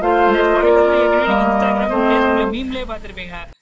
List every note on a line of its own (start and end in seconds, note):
0.00 0.60 A3
0.00 1.25 F4
0.00 0.64 C5
0.00 0.33 F5
0.33 0.62 D#5
0.60 1.23 A#3
0.60 1.89 A#4
0.60 1.24 D5
1.24 1.89 G3
1.24 1.88 A#3
1.24 2.49 D#5
1.89 2.53 A3
1.89 2.52 C4
1.89 2.51 C5